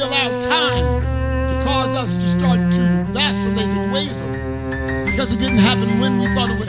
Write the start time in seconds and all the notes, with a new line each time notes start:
0.00 B3
1.02 C4
2.05 F3
3.05 G3
4.07 C3
5.08 G3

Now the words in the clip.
allow time to cause us to start to vacillate and waver because it didn't happen when we thought it would